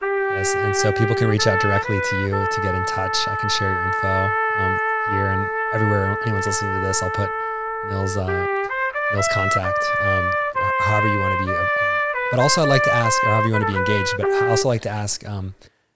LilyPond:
\new Staff \with { instrumentName = "trumpet" } { \time 4/4 \tempo 4 = 131 g'2. a'4 | b'4 a'2.~ | a'1~ | a'1~ |
a'2 g'4 c''8 d''8 | e''4 d''2 c''4~ | c''4 d''4. b'8 c''8 d''8~ | d''8 c''4 b'16 a'16 b'4 g'4 | }